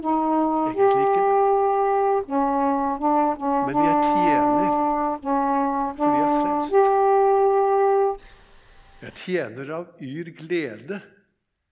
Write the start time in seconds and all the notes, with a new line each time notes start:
0.00 D#4
0.74 G4
2.25 C#4
2.98 D4
3.36 C#4
3.70 D4
5.19 C#4
5.95 D4
6.69 G4